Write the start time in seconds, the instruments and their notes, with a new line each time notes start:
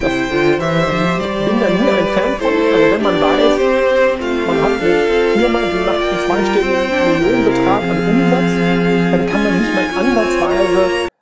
0.00 cello C3, viola E4, violin C5 G5
0.29 cello D3, viola F4
0.58 cello E3, viola G4, violin E5
0.91 cello F3
1.19 cello G3, violin D5
1.79 violin B4
2.39 cello A3, viola E4, violin A4 C5
2.98 cello B3, viola D4, violin G4 D5
3.57 viola C4, cello C4, violin C5
4.19 cello A3, violin F4 F5
4.50 violin G4
4.79 cello D4, viola F4, violin A4
5.07 cello C4
5.40 cello A#3, violin D5
5.71 cello A3
6.00 cello A#3, violin G5
6.29 cello G3, violin A#4
6.60 cello C4, violin C5
6.89 viola D4
7.20 cello C3, viola E4, violin A#4
7.50 violin F5
7.80 cello F3, viola C4, violin G#4
9.27 viola C#4, cello F4, violin G#5
9.60 viola D#4
9.91 cello C#4, viola F4, violin C#5
10.18 cello C4
10.50 cello A#3, violin A#5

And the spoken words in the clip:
Das, ähm, ich bin da nie ein Fan von. Also wenn man weiß, man hat eine Firma, die macht einen zweistelligen Millionenbetrag an Umsatz, dann kann man nicht mal ansatzweise